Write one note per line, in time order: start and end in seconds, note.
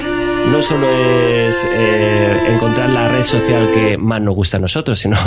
0.00 0.65 D4
0.00 0.67 F4
0.00 0.65 D5
0.00 1.32 A#5
0.67 1.32 E4
0.67 1.32 G4
0.67 2.62 C5
1.32 3.27 F4
1.32 1.98 F4
1.32 3.92 A5
1.98 2.62 E4
2.62 3.26 D4
2.62 3.27 D5
3.26 3.92 C4
3.26 3.92 E4
3.26 3.92 A4